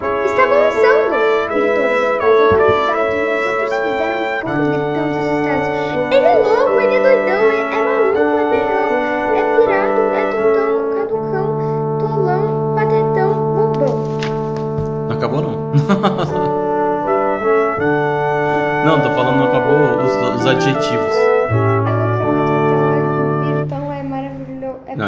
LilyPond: <<
  \new Staff \with { instrumentName = "trumpet" } { \time 4/4 \tempo 4 = 81 cis''4. d''8 e''4 cis''8 d''8 | e''4 g''4 fis''2~ | fis''4 e''2 fis''4~ | fis''4 e''4. d''4.~ |
d''1~ | d''2. e''4 | fis''2. e''8 fis''16 g''16 | e''4. d''2~ d''8 | }
  \new Staff \with { instrumentName = "horn" } { \time 4/4 gis'4 a'4 b'4 a'4 | cis''2 a'2 | b'2 a'2 | b'2 a'4 fis'4~ |
fis'1~ | fis'2 a'4 b'8 a'8~ | a'2 b'4. g'8 | a'4 g'8 fis'2~ fis'8 | }
  \new Staff \with { instrumentName = "trombone" } { \time 4/4 e'1~ | e'2 d'2~ | d'2 cis'4 d'4~ | d'2 cis'4 a4~ |
a1~ | a2 d'4. cis'8 | d'1~ | d'8 b8 cis'4 a2 | }
  \new Staff \with { instrumentName = "tuba" } { \time 4/4 cis'8 b8 a4 gis4 a4~ | a2 d4 d'8 cis'8 | b8 a8 g4 a4 d'8 cis'8 | b8 a8 g4 a4 d4~ |
d1~ | d2 fis4 g8 a8 | d4 d'8 cis'8 b8 a8 g8 e8 | a4 a,4 d2 | }
>>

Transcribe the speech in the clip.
Está balançando! gritou um dos pais, horrorizado, e os outros fizeram coro, gritando assustados. Ele é louco, ele é doidão, é, é maluco, é berrão, é pirado, é tontão, caducão, tolão, patetão, bobão. Não acabou, não. não, tô falando não acabou os, os adjetivos. É loucão, é tortão, é virtão, é maravilhoso, é Não.